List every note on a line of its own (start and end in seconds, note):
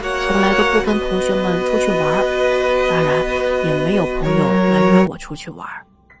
0.00 0.85 A#3
0.00 5.07 F#4
0.00 0.83 C#5
0.00 0.86 F#5
0.83 4.23 B3
0.83 4.21 B4
0.83 4.22 D#5
4.22 5.07 F#3
4.22 5.07 A#4
4.22 5.07 C#5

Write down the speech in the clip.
从来都不跟同学们出去玩当然也没有朋友来约我出去玩